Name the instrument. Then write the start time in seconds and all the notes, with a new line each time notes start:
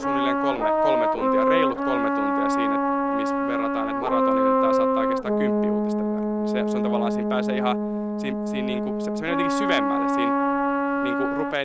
trombone
0.00 C#4
0.60 D#4
1.19 C4
1.75 C#4
4.08 C4
5.22 G#3
9.26 C#4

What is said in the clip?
suunnilleen kolme, kolme tuntia, reilut kolme tuntia siinä, että missä verrataan, että maratonille niin tämä saattaa kestää kymppi uutisten verran. Niin se, se on tavallaan, siinä pääsee ihan, siinä, siinä niin kuin, se, se menee jotenkin syvemmälle. Siinä niin kuin rupeaa,